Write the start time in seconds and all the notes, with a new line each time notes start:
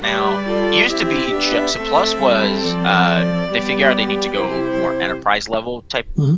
0.00 G3 G4 B4 D5
0.46 F4 A4
0.87 C4 E4 G4 E5
1.30 B3 D4
1.74 A3 C4 A4
2.19 G3
2.62 F3 D5
3.47 G3 B3 G4
4.35 C3 E4 C5